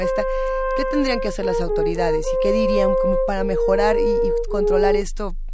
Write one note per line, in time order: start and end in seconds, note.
0.00 1.39 C5
1.40 1.66 A#4
1.66 1.94 G#4
1.95 2.23 A#4
2.23 3.34 C5
3.36 4.47 A#4
4.47 5.02 G#4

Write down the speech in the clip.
esta? ¿Qué tendrían que hacer las autoridades y qué dirían como para mejorar y, controlar esto